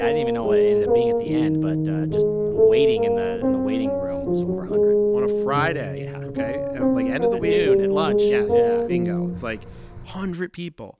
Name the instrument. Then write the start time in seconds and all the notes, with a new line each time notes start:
tuba
0.00 A#3
0.43 G#3
0.86 A#3
1.25 D#3
2.11 G#3
2.56 A3
2.96 A#3
3.41 C4
3.83 C#4
4.26 F3
4.46 F#3
4.69 G#3
5.53 C#3
6.35 C#4
6.79 C4
7.19 A#3
7.41 G#3
7.64 G3
8.06 G#3
8.49 A#3
8.88 F3